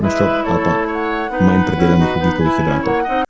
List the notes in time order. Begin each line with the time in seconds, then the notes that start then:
0.00 G#3 E4 B4 E5
0.43 A3 A4 C#5
0.87 C#5 F#5
1.29 B3 D#4 B4
1.75 C#4 E4
1.97 D#4 F#4
2.17 B3 D#4
2.38 E4 G#5
2.66 C#4
2.81 A#3 C#5 F#5
3.03 C4 D#4 D#5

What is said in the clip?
maščob ali pa manj predelanih ugljikovih hidratov.